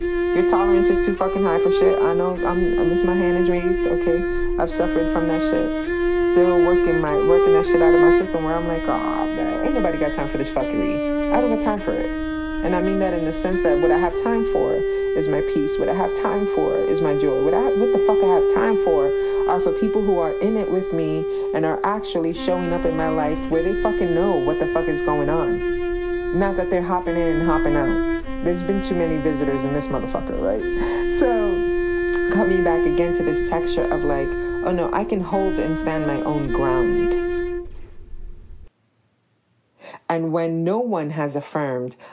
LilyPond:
\new Staff \with { instrumentName = "viola" } { \time 4/4 \tempo 4 = 51 f'4 g'4 f'2 | dis'4 f'4 g'8 f'8 dis'4~ | dis'4 d'4 dis'4. f'8 | g'1~ |
g'2. c'4 | f'2. e'4 | c'2 f'2~ | f'2 dis'4 f'4 | }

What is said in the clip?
Your tolerance is too fucking high for shit. I know. I'm. Least my hand is raised. Okay, I've suffered from that shit. Still working my working that shit out of my system. Where I'm like, ah, oh, ain't nobody got time for this fuckery. I don't got time for it. And I mean that in the sense that what I have time for is my peace. What I have time for is my joy. What I what the fuck I have time for are for people who are in it with me and are actually showing up in my life where they fucking know what the fuck is going on. Not that they're hopping in and hopping out. There's been too many visitors in this motherfucker, right? So coming back again to this texture of like, oh no, I can hold and stand my own ground. And when no one has affirmed,